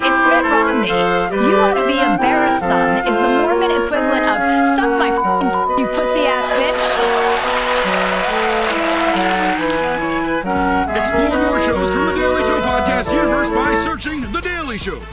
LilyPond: <<
  \new Staff \with { instrumentName = "flute" } { \time 4/4 \tempo 4 = 138 c''2 f''4 d''4 | e''8 f''8 g''4 f''2 | cis''4 dis''4 f''4 fis''4~ | fis''4 dis''2. |
fis''4 dis''2. | e''4 fis''4 gis''2 | fis''4 e''4 dis''4 cis''4 | dis''4 e''4 d''4 cis''4 | }
  \new Staff \with { instrumentName = "oboe" } { \time 4/4 g'4 a'8 b'8 c''4 b'4 | c''4 ais'4 a'4 c''4 | ais'4 gis'2 fis'4 | ais'4 b'2. |
cis''4 b'2.~ | b'4 a'4 b'4 cis''8 b'8 | ais'4 gis'4 fis'8 gis'8 ais'4 | b'2 a'8 gis'8 a'4 | }
  \new Staff \with { instrumentName = "clarinet" } { \time 4/4 e'2 a'4 g'4~ | g'8 d'8 e'4 c'4 f'4~ | f'4 dis'4 cis'2 | fis'1~ |
fis'1 | e'4. dis'4 b8 e'4 | cis'4 b8 cis'8 dis'8 e'8 fis'4~ | fis'4 b4 e'2 | }
  \new Staff \with { instrumentName = "bassoon" } { \time 4/4 c'8 b8 a4 f4 g4 | c'4 c4 f4 a4 | ais4 c'4 cis'4 ais4 | fis4 b2. |
ais4 b4 fis4 a4 | gis4 fis4 e2 | fis4 gis8 ais8 b4 fis4 | b8 a8 gis8 fis8 e4 a4 | }
>>